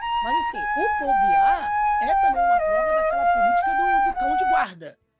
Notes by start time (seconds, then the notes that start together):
0.00 A#5
0.53 G#5
1.05 G5
1.57 G#5
2.08 G5
2.34 F5
2.59 D#5
3.10 F5
3.61 G5
4.14 F#5